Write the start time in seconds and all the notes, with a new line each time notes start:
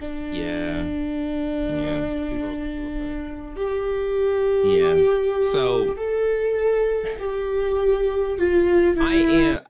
0.00 D4
3.56 G4
5.96 A4
7.19 G4
8.38 F4
8.96 E4